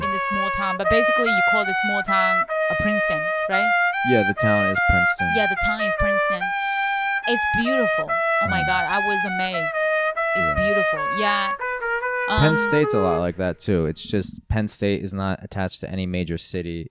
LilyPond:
\new Staff \with { instrumentName = "trumpet" } { \time 4/4 \tempo 4 = 145 cis''2 dis''4 f''4 | fis''4 e''4 dis''2~ | dis''8 f''4 g''4 dis''4 f''8~ | f''8 g''4 f''8 dis''8 d''4 g''8~ |
g''4. gis''4 dis''4 e''8~ | e''8 fis''4 gis''4 fis''8 e''8 dis''8~ | dis''8 e''4 dis''4 cis''4. | b'8 ais'8 b'4 ais'4 gis'4 | }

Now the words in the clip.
in this small town. But basically, you call this small town a Princeton, right? Yeah, the town is Princeton. Yeah, the town is Princeton. It's beautiful. Oh my Uh-huh. god, I was amazed. It's Yeah. beautiful. Yeah. Um, Penn State's a lot like that too. It's just Penn State is not attached to any major city.